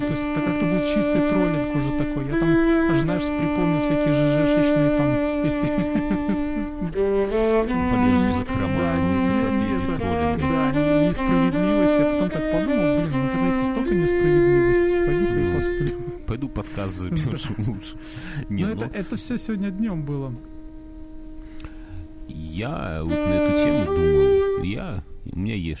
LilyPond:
\new Staff \with { instrumentName = "viola" } { \time 4/4 \tempo 4 = 78 d'2. e'4 | d'1~ | d'4 g8 a8 b4 c'4~ | c'4 ais8 c'8 d'8 c'8 d'4 |
dis'8 d'8 c'4 f'2~ | f'4 dis'2.~ | dis'1~ | dis'2 d'4 g'4 | }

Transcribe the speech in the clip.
то есть, это как-то будет чистый троллинг уже такой. Я там аж, знаешь, припомнил всякие ЖЖшечные там эти... Полез в Не- закрома да, не энциклопедии это- троллинга. Да, несправедливости. А потом так подумал, блин, в интернете столько несправедливости. Пойду-ка я Ну, посплю. Пойду подкаст запишу лучше. Не, Но ну, это, это все сегодня днем было. Я вот на эту тему думал, я, у меня есть